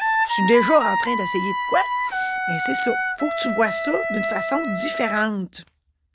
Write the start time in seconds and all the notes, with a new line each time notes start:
0.00 A5
0.28 A#5
0.53 B5
0.80 A#5
1.05 B5
2.11 F#5
3.18 E5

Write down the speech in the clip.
Je suis déjà en train d'essayer de quoi? Ben, c'est ça. Faut que tu vois ça d'une façon différente.